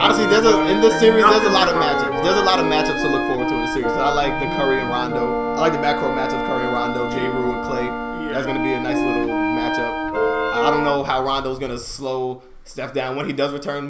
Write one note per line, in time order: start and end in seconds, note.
0.00 0.41 D4
0.00 0.41 F4
0.00 1.27 A#4
0.00 0.42 F5
0.41 1.68 D#4
0.41 0.84 D#4
0.41 1.24 G5
0.84 1.24 C#4
1.24 1.66 C4
1.24 1.69 C5
1.24 1.66 G#5
1.68 2.10 B3
1.68 2.52 C#4
1.68 2.12 G#4
1.68 2.10 F5
2.11 2.52 A#3
2.11 2.53 A#4
2.11 2.53 G5
2.52 2.93 C4
2.52 2.94 D#4
2.52 2.95 G#4
2.52 3.37 G#5
2.93 3.35 D4
2.93 3.37 F4
2.93 10.12 A#4
3.37 3.79 D#4
3.37 3.79 G5
3.79 4.21 A#3
3.79 4.18 D4
3.79 4.21 F5
4.18 4.42 D#3
4.18 5.03 D#4
4.18 5.05 G5
4.44 4.64 F3
4.64 4.85 G3
4.87 5.07 D#3
5.06 8.44 A#3
5.06 8.43 D4
5.06 8.46 F5
8.43 8.85 D#4
8.43 8.86 D#4
8.43 8.87 G5
8.86 9.26 D4
8.86 9.27 F4
8.86 9.26 G#5
9.26 10.11 D#4
9.26 10.53 D#4
9.26 10.11 G5
10.12 10.53 A3
10.12 10.54 C5
10.12 10.98 F5
10.53 10.95 A#3
10.53 11.00 D4
10.53 10.96 A#4